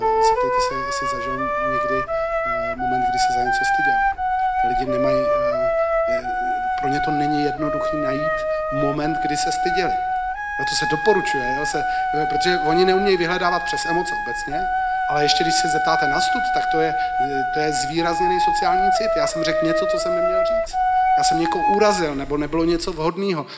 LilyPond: \new Staff \with { instrumentName = "flute" } { \time 4/4 \tempo 4 = 87 a'8 b'8 cis''4 d''4 e''4 | fis''4 g''4 fis''4 d''4 | e''4 fis''2 dis''4~ | dis''4 fis''2 gis''4~ |
gis''4 fis''2 gis''4~ | gis''4 fis''2.~ | fis''2 gis''4 fis''8 e''8 | dis''4 e''4 fis''4 gis''4 | }